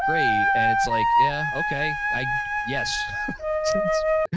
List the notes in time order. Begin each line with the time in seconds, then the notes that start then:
0.00 G5
0.88 A#5
1.29 G#5
3.38 D#5